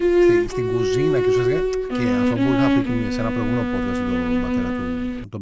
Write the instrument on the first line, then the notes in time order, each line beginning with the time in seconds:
viola
0.00 F4
0.50 F#4
1.90 B3
2.36 C#4
2.85 B3